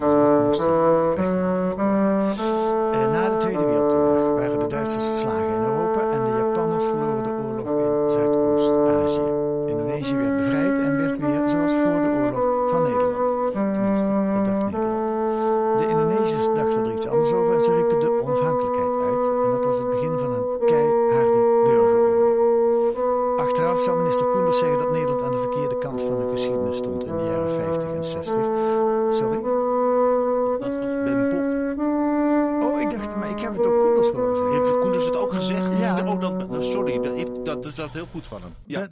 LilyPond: \new Staff \with { instrumentName = "bassoon" } { \time 4/4 \tempo 4 = 51 d8 e8 fis8 g8 a4 d4 | a2~ a8 d4.~ | d8 cis'4 d'4 b4 g8~ | g8 a2 ais4 b8~ |
b4. ais2 b8~ | b2 b,4 e4 | a4 b4 cis'4 d'4 | gis8 ais8 b4 fis4 b,4 | }